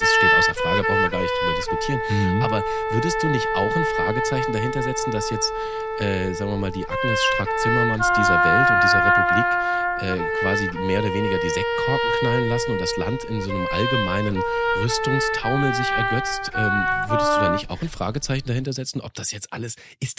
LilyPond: \new Staff \with { instrumentName = "oboe" } { \time 4/4 \tempo 4 = 109 a'4 b'8 a'8 b'4 a'4~ | a'1~ | a'1~ | a'8 c''4 a'4 f'4.~ |
f'2~ f'8 a'4 ais'8~ | ais'1~ | ais'8 c''4. ais'4 a'4 | g'2 fis'4 d'4 | }